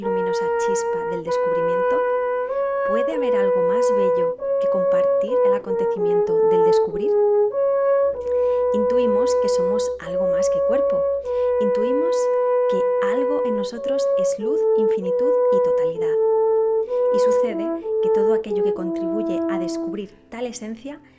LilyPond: \new Staff \with { instrumentName = "horn" } { \time 4/4 \tempo 4 = 96 ais'2 b'2 | cis''4 b'2 cis''4~ | cis''8 b'8 ais'8 gis'8 a'4 gis'4 | cis''4 b'2. |
cis''2 b'2~ | b'2 cis''4 a'4 | b'4. a'4. b'4 | e'8 a'4 gis'8 e'2 | }